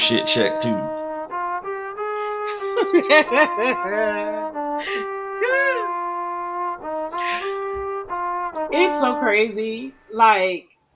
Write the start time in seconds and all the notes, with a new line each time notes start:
0.00 D#4
1.30 F4
1.63 G4
1.96 G#4
2.59 G4
3.26 F4
3.90 D#4
4.52 D4
4.85 G4
5.50 F4
6.82 D#4
7.11 F4
7.40 G4
8.09 F4
8.53 D#4
8.72 D4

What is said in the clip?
shit checked too. it's so crazy. Like